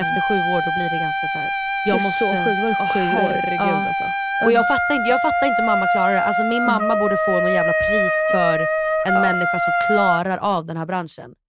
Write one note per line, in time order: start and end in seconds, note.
0.00 4.53 G5
4.54 6.79 F5
6.79 9.06 D#5
9.07 10.19 F5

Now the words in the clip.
Efter sju år då blir det ganska så här. det Jag är måste, så sjukt, var det sju år? herregud Ja. alltså. Och jag fattar, inte, jag fattar inte hur mamma klarar det. Alltså min mamma borde få någon jävla pris för en Ja. människa som klarar av den här branschen.